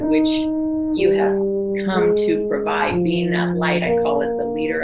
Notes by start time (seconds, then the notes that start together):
0.00 D#4
0.97 G3
1.92 G#3
2.91 F3
3.85 A#3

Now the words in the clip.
which you have come to provide, being that light. I call it the leader